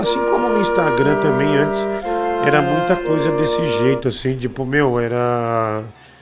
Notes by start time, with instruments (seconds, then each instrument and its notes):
0.00 bassoon A#3, clarinet F4, oboe A#4, flute D5
1.00 bassoon G3, clarinet G4, flute E5
2.00 bassoon A3, clarinet F4, oboe C5, flute F5
2.52 bassoon F3
3.02 bassoon A#3, flute D5
3.51 oboe A#4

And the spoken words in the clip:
assim como no Instagram também, antes era muita coisa desse jeito, assim, tipo, meu, era.